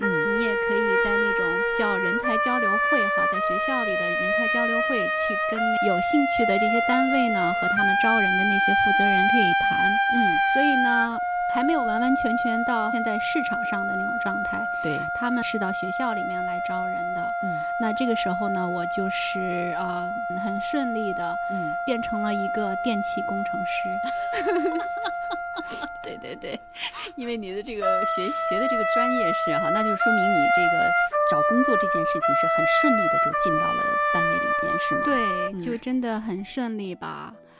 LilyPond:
\new Staff \with { instrumentName = "trumpet" } { \time 4/4 \tempo 4 = 54 ais'2 d''4 dis''4~ | dis''4 f''2 g''4~ | g''2 f''2~ | f''1~ |
f''1~ | f''1~ | f''4 e''2 f''4 | d''4 e''4 d''2 | }